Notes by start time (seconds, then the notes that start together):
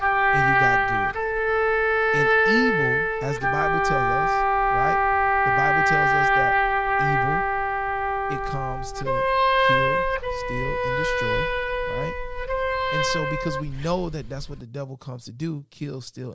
0.00 G4
1.14 A4
3.41 G4
9.05 C5
10.21 B4
12.48 C5